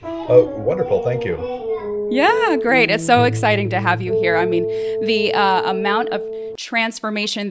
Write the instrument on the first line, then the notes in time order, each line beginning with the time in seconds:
tuba
0.03 E4
0.25 D#4
0.44 C#4
0.68 B3
0.88 A#3
1.37 B3
1.59 A3
1.79 G#3
2.26 A3
2.68 E3
3.14 A2
4.06 A3